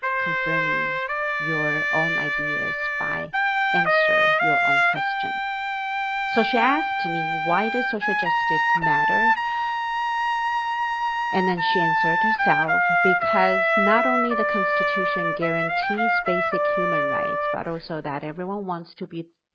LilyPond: \new Staff \with { instrumentName = "trumpet" } { \time 4/4 \tempo 4 = 109 c''2 d''2~ | d''2 g''4 dis''4 | f''4 g''2.~ | g''2~ g''8 gis''8 ais''4 |
a''4 ais''2.~ | ais''4 a''4. g''8 f''4 | e''2 d''2 | e''8 f''16 g''16 f''8 e''8 d''2 | }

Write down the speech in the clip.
confirming your own ideas by answer your own question. So she asked me, why does social justice matter? And then she answered herself, because not only the Constitution guarantees basic human rights, but also that everyone wants to be